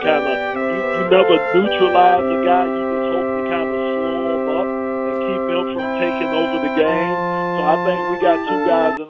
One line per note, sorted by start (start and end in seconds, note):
0.00 0.53 B3
0.00 1.07 G4
0.00 0.55 D5
0.00 0.55 G5
0.53 0.80 C4
0.53 1.60 C5
0.53 1.09 E5
0.80 1.06 B3
1.07 1.60 A3
1.07 1.62 A4
1.07 1.65 F5
1.60 2.16 B3
1.60 5.78 G4
1.60 2.14 D5
1.60 2.17 G5
2.16 6.86 C4
2.16 8.45 C5
2.16 5.77 E5
5.77 6.83 E4
5.77 6.84 G5
6.83 7.94 F3
6.83 8.17 F4
6.83 8.97 A5
7.94 8.20 F4
8.20 8.46 E4
8.20 8.47 G4
8.45 8.68 D4
8.45 8.97 A4
8.45 8.72 F5
8.68 8.95 C4
8.68 8.97 E5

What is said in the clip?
kind of you, you never neutralize a guy. You just hope to kind of slow him up and keep him from taking over the game. So I think we got two guys in